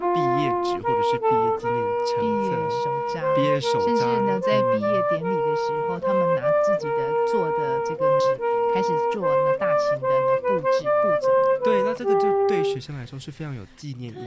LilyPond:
\new Staff \with { instrumentName = "saxophone" } { \time 4/4 \tempo 4 = 150 f'2 ais'4 a'4 | ais'1 | c''4 ais'2 c''4 | d''4 ais'2 c''4 |
d''4 ais'2. | c''4 ais'2 c''4 | d''4 c''4 b'8 c''8 d''4 | c''4 b'4 g'2 | }